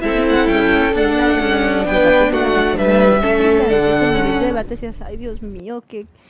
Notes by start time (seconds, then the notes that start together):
0.00 C4 E4 A4 E5
0.29 F#5
0.47 C#4 G5
0.93 D4 F#5
1.39 C#4
1.84 B3 B4 G5
2.31 A3 F#4 F#5
2.77 G3 B4 E5
3.21 A3 C#4 A4
3.68 D3 D4 F#5
4.12 C#4